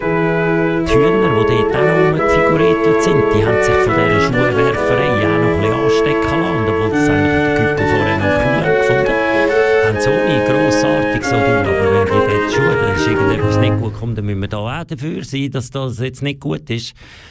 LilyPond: <<
  \new Staff \with { instrumentName = "trumpet" } { \time 4/4 \tempo 4 = 139 b'2 cis''2 | d''4 e''4 cis''2 | d''4 e''4 d''8 cis''8 d''4~ | d''4 cis''2. |
fis''2 a''4 gis''4 | fis''4 gis''4 fis''4 gis''4~ | gis''2 f''4 dis''8 cis''8 | c''4 ais'2 gis'4 | }
  \new Staff \with { instrumentName = "horn" } { \time 4/4 gis'2 a'2~ | a'4 b'4 a'2~ | a'4 gis'4 fis'4 e'8 fis'8 | gis'4 a'2.~ |
a'2. d''4 | cis''2. c''4~ | c''2 gis'4 ais'4~ | ais'8 gis'4. g'4 dis'4 | }
  \new Staff \with { instrumentName = "cello" } { \time 4/4 e'1 | fis'4 e'2. | fis'4 b8 cis'8 d'8 cis'8 b4 | e'1 |
d'2 fis'8 e'8 d'8 e'8 | fis'4 e'4 a'4 dis'4~ | dis'2 cis'4 ais4 | c'8 dis'8 f'8 ais8 dis'8 cis'8 c'4 | }
  \new Staff \with { instrumentName = "tuba" } { \time 4/4 e2 a4 gis4 | fis4 gis4 a4 gis4 | fis4 e4 b8 a8 gis8 fis8 | e4 a2. |
d2 d'8 cis'8 b4 | a4. gis8 a4 gis4~ | gis2 cis'4 g4 | gis4 cis4 dis4 gis,4 | }
>>